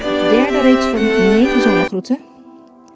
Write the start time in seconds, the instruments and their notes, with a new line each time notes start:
0.00 cello B3, viola D4, violin G4 D5
0.47 cello C4, viola C4, violin E5
0.95 cello A3, violin A4 F#5
1.42 cello B3, viola D4, violin G4 G5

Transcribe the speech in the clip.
derde reeks van negen zonnegroeten